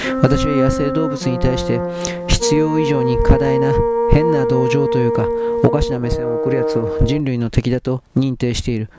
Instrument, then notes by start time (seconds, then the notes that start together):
bassoon
0.00 C4
1.20 F3
2.38 A#3
6.01 D#3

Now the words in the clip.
私は野生動物に対して必要以上に過大な変な同情というか、おかしな目線を送るやつを人類の敵だと認定している。